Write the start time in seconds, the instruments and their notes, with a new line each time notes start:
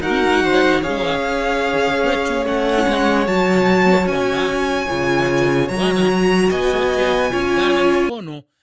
0.00 cello D#4, viola F#4, violin A#4 F#5
0.43 violin C5
0.81 cello C#4, viola G#4, violin C#5 F5
2.44 cello A3, viola C#4, violin F#5
2.87 cello G#3
3.26 cello F#3, viola F#4, violin A5
4.06 cello C#4, violin G#5
4.89 cello C#3, viola F4
5.68 cello F#3, viola F#4, violin A#5
6.49 cello B3, violin D#5 G#5
7.30 cello C#4, viola F4, violin C#5